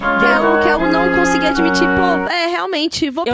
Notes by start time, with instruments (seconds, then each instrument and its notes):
0.00 bassoon C#3, clarinet G#3, oboe F4, flute C#5
0.39 bassoon D#3, oboe F#4
0.76 bassoon F3, clarinet C#4, flute G#4, oboe G#4
1.53 bassoon F#3, oboe F#4, flute A#4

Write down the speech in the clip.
Que Deu- é, o, que é o não conseguir admitir, pô, é, realmente, vou eu